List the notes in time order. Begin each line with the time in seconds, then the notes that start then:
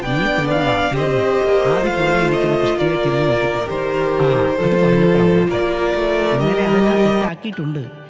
0.00 B3 D4 D5 G5
0.50 F5
0.91 C4 G4 C5
0.97 D#5
1.43 A#3
1.80 A3 F4 F5
2.32 D#5
2.76 A#3 A#4 D5
3.65 D#3 G4 C5
4.56 F3 F4 A4
5.48 A#3 A#4 D5
5.94 A3
6.38 G3 G4 D#5